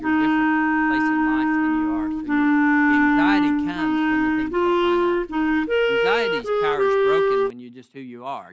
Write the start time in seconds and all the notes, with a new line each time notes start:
0.00 D#4
2.25 D4
3.74 D#4
4.50 F4
5.29 D#4
5.67 A#4
6.43 G#4
6.76 G4